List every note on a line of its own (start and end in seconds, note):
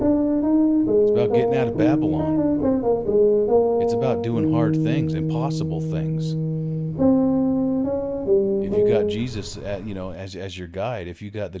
0.00 0.42 D4
0.42 0.86 D#4
0.87 1.30 G#3
1.30 1.73 A#3
1.74 2.18 D#3
2.18 2.37 D#4
2.37 2.58 D4
2.62 2.83 C4
2.83 3.04 A#3
3.06 3.47 G#3
3.47 4.33 A#3
4.33 6.93 D#3
6.98 7.84 C4
7.84 8.26 C#4
8.26 8.69 G3
8.71 9.14 G#3